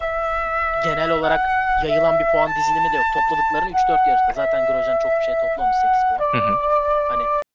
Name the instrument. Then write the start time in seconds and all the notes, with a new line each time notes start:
flute
0.00 E5
1.22 F#5
1.88 E5
2.46 A5
3.71 F#5
4.35 E5
5.57 F#5
6.19 D5